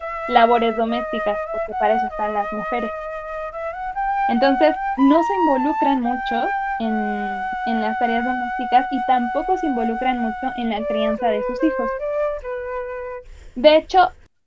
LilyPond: \new Staff \with { instrumentName = "flute" } { \time 4/4 \tempo 4 = 145 e''2 dis''4. e''8 | fis''4 dis''2.~ | dis''8 e''8 fis''8 g''4 fis''4 g''8 | b''8 ais''4 a''4 g''4.~ |
g''8 fis''2.~ fis''8~ | fis''1~ | fis''2 d''4 b'4 | c''4 d''4 b'2 | }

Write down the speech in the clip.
labores domésticas, porque para eso están las mujeres. Entonces, no se involucran mucho en, las tareas domésticas y tampoco se involucran mucho en la crianza de sus hijos. De hecho,